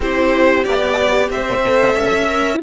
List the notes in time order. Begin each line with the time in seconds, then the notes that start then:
0.00 C4 E4 G4 C5
0.64 B3 G4 D5
1.29 C4 C5 E5
1.64 A4
1.95 C#4 E5
2.27 A#4